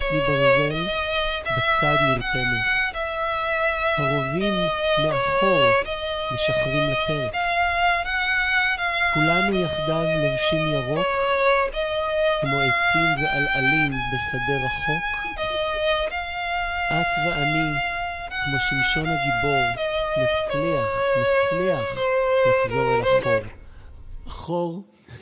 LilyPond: \new Staff \with { instrumentName = "violin" } { \time 4/4 \tempo 4 = 82 cis''4 dis''4 e''4 fis''4 | e''2 dis''4 cis''4 | dis''2 f''4 fis''4 | f''4 dis''2 cis''4 |
dis''4 f''4 g''4 gis''4~ | gis''4 dis''4 f''2~ | f''4 fis''4 f''4 dis''4 | cis''2 c''4 ais'8 c''16 cis''16 | }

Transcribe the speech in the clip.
מברזל בצד נרתמת. הרובים מאחור משחרים לטרף. כולנו יחדיו לובשים ירוק, כמו עצים ועלעלים בשדה רחוק. את ואני, כמו שמשון הגיבור, נצליח, נצליח לחזור אל החור. החור